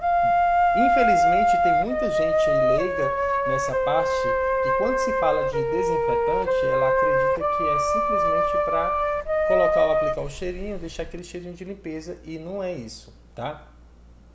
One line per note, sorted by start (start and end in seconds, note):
0.00 1.85 F5
1.87 2.77 D#5
2.77 3.70 C#5
3.71 5.52 C5
5.52 6.44 A#4
6.45 7.38 C5
7.39 9.23 D5
9.25 10.17 D#5